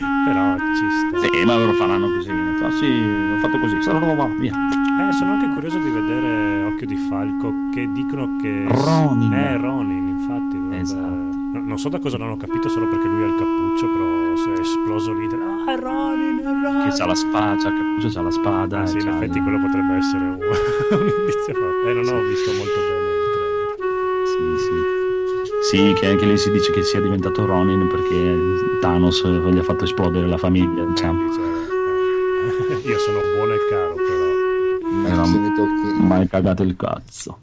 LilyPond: \new Staff \with { instrumentName = "clarinet" } { \time 4/4 \tempo 4 = 53 cis'8 dis'8 f'4 dis'2 | cis'4 dis'4 cis'2~ | cis'2. e'4~ | e'2 dis'8 cis'8 dis'4 |
e'8 dis'8 cis'4 gis'4 fis'4 | gis'4 fis'4. gis'16 a'16 gis'4 | fis'2. e'4 | fis'4 gis'4 fis'8. e'16 dis'4 | }